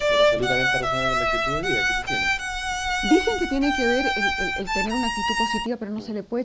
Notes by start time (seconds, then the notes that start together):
0.00 D5
0.42 F#5
0.82 E5
1.62 F#5
2.07 G5
2.39 F#5
3.61 G5
4.66 A5
4.89 A#5